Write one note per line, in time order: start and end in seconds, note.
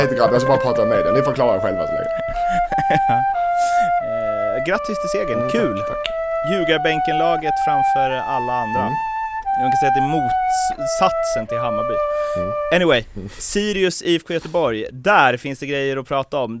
0.00 0.66 C5
0.66 1.34 D5
1.35 2.33 E5
2.33 2.67 F5
2.69 3.33 G5
3.33 4.00 F5
4.00 4.67 E5
4.69 6.04 D5
6.04 6.72 E5
6.73 7.41 F#5
7.43 8.08 G5
8.08 9.43 A5
9.44 10.06 G5
10.06 10.74 F#5
10.77 11.44 E5
11.47 12.82 D5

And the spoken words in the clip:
lite grabbar, jag ska bara prata med media. Ni får klara er själva så länge. Eh, grattis till segern, Mm, kul! Tack, tack. Ljugarbänken-laget framför alla andra. Mm. man kan säga att det är motsatsen till Hammarby. Mm. Anyway, mm. Sirius IFK Göteborg, där finns det grejer att prata om.